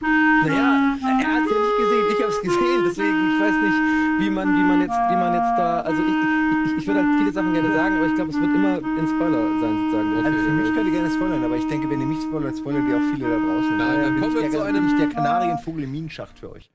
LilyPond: \new Staff \with { instrumentName = "clarinet" } { \time 4/4 \tempo 4 = 123 dis'4 cis'4 c'8 dis'8 gis'4~ | gis'4 f'4 dis'2~ | dis'4 d'4 ais2 | dis'2 d'4 dis'4~ |
dis'4 d'4 dis'2~ | dis'1~ | dis'2 d'4 dis'4~ | dis'2 d'4 ais4 | }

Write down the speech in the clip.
Naja, er hat's ja nicht gesehen, ich habe es gesehen, deswegen ich weiß nicht, wie man, wie man jetzt, wie man jetzt da, also ich, ich, ich würde halt viele Sachen gerne sagen, aber ich glaube, es wird immer in Spoiler sein sozusagen. Okay. Also für mich könnt ihr gerne spoilern, aber ich denke, wenn ihr mich spoilert, spoilert ihr auch viele da draußen. Nein, Daher dann bin kommen ich wir der, zu einem- bin ich der Kanarienvogel im Minenschacht für euch.